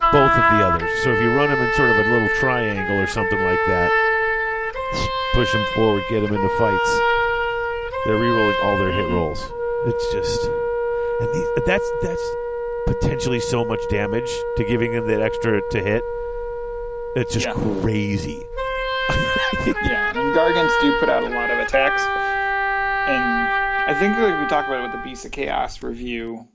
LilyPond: \new Staff \with { instrumentName = "oboe" } { \time 4/4 \tempo 4 = 76 e'4 a'2~ a'8 gis'8 | a'2 c''2 | ais'2 c''2 | ais'1~ |
ais'1~ | ais'2.~ ais'8 c''8~ | c''4 gis'8 ais'4. gis'8 g'8~ | g'1 | }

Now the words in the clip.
both of the others. So if you run them in sort of a little triangle or something like that, push them forward, get them into fights. They're rerolling all their hit rolls. It's just, and these that's that's potentially so much damage to giving them that extra to hit. It's just Yeah. crazy. Yeah, and Gargants do put out a lot of attacks. And I think like we talked about it with the Beast of Chaos review,